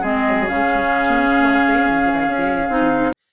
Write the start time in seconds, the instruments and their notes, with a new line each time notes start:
0.00 bassoon G#3, clarinet C4, oboe G#4, flute D#5
0.47 bassoon C#3, clarinet C#4, flute F5
2.27 bassoon C#4
2.69 bassoon C4, clarinet D#4